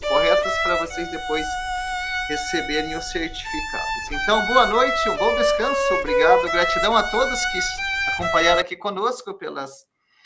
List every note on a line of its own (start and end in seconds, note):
0.02 0.43 D5
0.43 0.86 E5
0.89 3.44 F#5
3.44 4.08 A5
4.11 4.31 G5
4.31 4.73 F#5
4.73 5.16 E5
5.16 5.59 D5
5.61 6.05 C#5
6.06 6.46 B4
6.46 6.89 E5
6.91 7.77 F#5
7.77 8.20 G5
8.22 8.62 E5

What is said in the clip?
corretos, para vocês depois receberem os certificados. Então, boa noite, um bom descanso, obrigado, gratidão a todos que acompanharam aqui conosco pelas